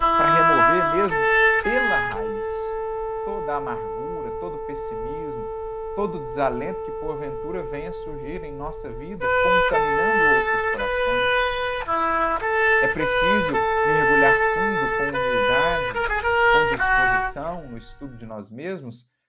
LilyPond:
\new Staff \with { instrumentName = "oboe" } { \time 4/4 \tempo 4 = 111 e'2 a'4 gis'4 | a'1~ | a'1~ | a'1~ |
a'4 b'4 a'2 | b'2 e'4 a'4 | b'4 a'2. | b'4. ais'16 gis'16 ais'4 fis'4 | }